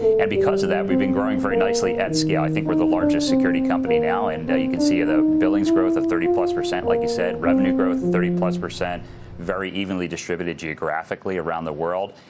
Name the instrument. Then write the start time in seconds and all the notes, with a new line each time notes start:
tuba
0.00 A3
0.33 G3
0.89 C4
1.49 A#3
2.06 D#3
2.65 D#4
2.99 D4
3.26 C4
3.86 A#3
4.47 C4
4.77 D4
5.05 D#4
5.65 E4
6.23 F4
6.83 A#3
7.44 C4
8.01 F3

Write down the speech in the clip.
And because of that, we've been growing very nicely at scale. I think we're the largest security company now, and uh, you can see the billings growth of 30 plus percent, like you said, revenue growth of 30 plus percent, very evenly distributed geographically around the world.